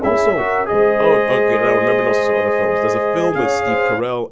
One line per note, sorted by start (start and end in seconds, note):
0.00 0.70 C#4
0.00 0.36 E4
0.00 0.33 G#4
0.00 0.67 E5
0.35 0.65 F#4
0.35 0.69 A#4
0.65 3.35 G#3
0.65 3.99 G#4
0.65 3.36 C5
0.65 3.34 D#5
3.34 4.00 C#4
3.34 3.66 C#5
3.34 4.00 F5
3.66 4.00 C5